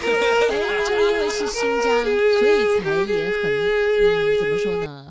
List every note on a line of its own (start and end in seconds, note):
0.01 0.49 A#4
0.49 1.52 G#4
1.53 2.04 A#4
2.04 2.81 G#4
2.83 3.07 G4
3.07 4.86 G#4